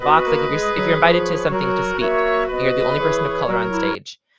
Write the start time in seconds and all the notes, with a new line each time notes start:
0.00 B3 F#4 B4 D#5
0.25 A#3
0.48 G#3 G#4
0.75 F#3
0.99 F3 C#5
1.48 F#3 F#4 A#4
1.98 A#3 C#5 E5
2.47 B3 B4 D#5
2.96 E3 G#4 C#5
3.47 F#3 F#4 A#4
3.70 E4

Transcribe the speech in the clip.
box? Like if you're if you're invited to something to speak and you're the only person of color on stage